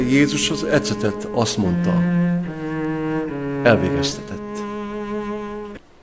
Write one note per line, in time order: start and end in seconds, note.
0.00 1.63 G#3
1.63 2.45 F3
2.47 3.29 D#3
3.29 4.11 C#3
4.11 5.75 G#3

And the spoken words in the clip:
Jézus az ecetet, azt mondta, elvégeztetett.